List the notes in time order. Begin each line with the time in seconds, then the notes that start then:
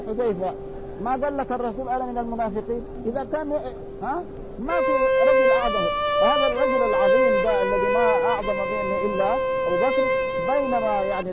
0.00 G4
4.69 C5
5.61 D5
6.55 C5
7.45 B4
8.42 C5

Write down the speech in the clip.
حذيفة ما قال لك الرسول أنا من المنافقين؟ إذا كان ها؟ ما في رجل أعظم. وهذا الرجل العظيم ده الذي ما أعظم منه إلا أبو بكر. بينما يعني